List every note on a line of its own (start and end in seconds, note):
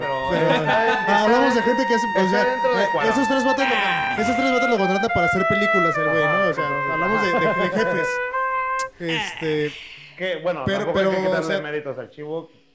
0.00 0.59 A#5
0.64 1.23 A5
1.23 2.99 A#5
2.99 3.58 A5
3.58 4.17 G5
4.17 4.76 F5
4.77 5.07 G5
5.08 5.37 F5
5.37 5.94 E5
5.94 6.53 D5
6.56 7.75 C5
7.76 8.32 B4
8.32 8.91 C5